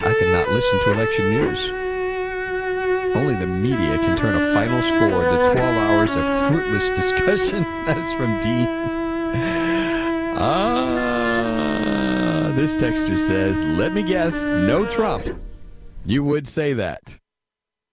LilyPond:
\new Staff \with { instrumentName = "cello" } { \time 4/4 \tempo 4 = 126 a'4 b'4 a'4 fis'4~ | fis'2.~ fis'8. e'16~ | e'8. d'4 e'4 b4 e'16~ | e'8. cis'4 fis'2 e'16~ |
e'1~ | e'2. f'4 | dis'1~ | dis'2 d'4 ais4 | }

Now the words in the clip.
I cannot listen to election news. Only the media can turn a final score into 12 hours of fruitless discussion. That's from Dean. Ah, this texture says, let me guess, no Trump. You would say that.